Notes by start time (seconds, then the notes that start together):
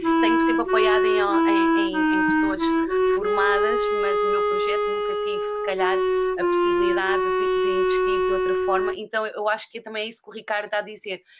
0.00 E4
0.64 F#4
1.27 E4
1.90 D#4
2.56 E4
2.86 F#4
3.20 G#4
5.74 F#4
6.37 F4
7.02 F#4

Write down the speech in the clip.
Tenho sempre apoiado em, em, em pessoas formadas, mas o meu projeto nunca tive, se calhar, a possibilidade de, de, investir de outra forma. Então, eu acho que também é isso que o Ricardo está a dizer.